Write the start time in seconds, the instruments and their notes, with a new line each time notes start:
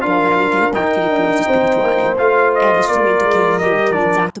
0.00 tuba D4, trombone F4, horn A#4, trumpet F5
0.73 trombone D#4, tuba D#4, trumpet G5
1.09 tuba D4
1.46 tuba C4, horn C5
1.82 tuba A#3
2.17 tuba A3, trombone F4, trumpet F5
2.54 trumpet D#5
2.87 tuba A#3, horn A#4, trumpet D5
3.24 tuba G#3
3.58 tuba G3, trombone G4, trumpet D#5
3.92 tuba F3, trombone D4, trumpet D5